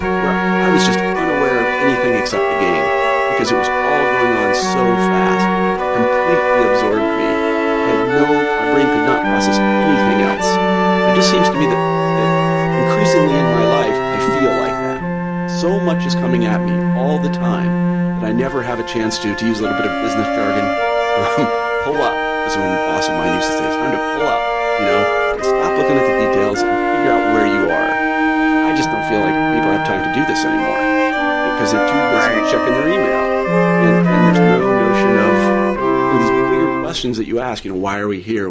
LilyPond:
<<
  \new Staff \with { instrumentName = "trumpet" } { \time 4/4 \tempo 4 = 52 cis''4 d''4 e''4 d''4 | cis''4 d''4 e''4 fis''4 | g''4 a''4 ais''2~ | ais''8 a''2.~ a''8~ |
a''4 f''2 g''4~ | g''4 f''4 dis''4 f''4 | g''2.~ g''8 f''8 | dis''4 d''8 dis''16 f''16 d''4 c''4 | }
  \new Staff \with { instrumentName = "violin" } { \time 4/4 ais'4 b'4 cis''4 b'4 | ais'4 b'4 a'2 | b'4 d''4 cis''4 c''8 d''8 | e''4 c''2.~ |
c''4 d''2 dis''4~ | dis''4 d''4 c''4 ais'4~ | ais'2~ ais'8 c''8 d''4~ | d''8 c''4 b'16 a'16 b'4 g'4 | }
  \new Staff \with { instrumentName = "saxophone" } { \time 4/4 fis'2 g'4 fis'4~ | fis'2 e'4 d'4~ | d'4 a'4 g'2~ | g'4 f'2.~ |
f'2 ais'2~ | ais'4. gis'8 g'4 f'4 | dis'2. d'4 | dis'8 g'8 gis'8 d'8 g'8 f'8 e'4 | }
  \new Staff \with { instrumentName = "cello" } { \time 4/4 fis4 b4 ais4 b4 | fis4 b4 cis'4 d'4 | g4 fis4 e2 | c4 f2. |
f'4 cis'4 ais4 dis'4~ | dis'4 ais4 c'4 d'4 | dis'4 dis4 dis'4 b4 | c'4 f4 g4 c4 | }
>>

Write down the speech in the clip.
where I was just unaware of anything except the game because it was all going on so fast. It completely absorbed me. I had no, my brain could not process anything else. And it just seems to me that, that increasingly in my life, I feel like that. so much is coming at me all the time that I never have a chance to, to use a little bit of business jargon, um, pull up. This is one boss of mine used to say, it's time to pull up, you know, and stop looking at the details and figure out where you are. I just don't feel like people have time to do this anymore because they're too busy Right. checking their email. And, and there's no notion of, you know, these bigger questions that you ask, you know, why are we here?